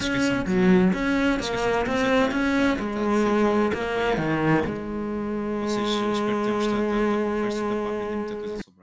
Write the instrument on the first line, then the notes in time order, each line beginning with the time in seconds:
cello
0.00 C#4
0.46 F#3
0.93 C#4
1.39 A#3
1.86 C4
2.31 C#4
2.78 G#3
3.73 A#3
4.17 D#3
4.65 G#3